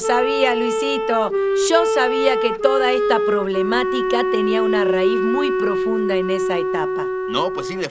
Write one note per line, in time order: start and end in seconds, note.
0.00 1.30 A4
1.30 1.70 G4
1.70 2.57 A4
2.58 3.45 G#4
3.50 7.83 F#4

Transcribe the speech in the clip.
sabía, Luisito. Yo sabía que toda esta problemática tenía una raíz muy profunda en esa etapa. No, pues sí le